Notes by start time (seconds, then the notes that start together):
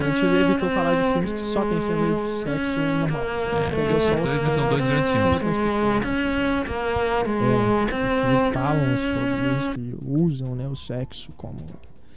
0.00 C#4
0.59 C4
1.24 G#3
2.46 C#4
3.09 A#3
3.71 A3
4.18 A#3
4.79 C4
5.40 G#3
6.03 C#4
6.66 A#3
7.25 G#3
7.91 C4
8.54 C#4